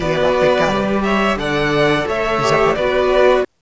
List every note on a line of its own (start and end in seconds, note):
0.00 0.66 B3
0.00 0.71 F#4
0.00 1.03 B4
0.00 1.01 D5
0.66 1.35 G3
0.66 1.38 G4
1.03 1.38 C#5
1.03 1.37 E5
1.36 2.05 D3
1.36 2.41 A4
1.36 2.07 D5
1.36 2.07 F#5
2.07 2.76 A3
2.07 2.75 C#5
2.07 2.74 E5
2.41 2.76 G4
2.74 3.45 B3
2.74 3.45 F#4
2.74 3.44 B4
2.74 3.43 D5